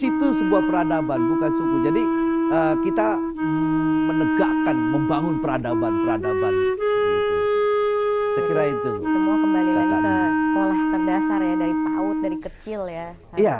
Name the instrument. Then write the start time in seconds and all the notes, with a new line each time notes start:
clarinet
0.00 D#4
1.11 E4
3.33 D#4
5.67 E4
6.20 F#4
6.77 G#4
9.01 D#4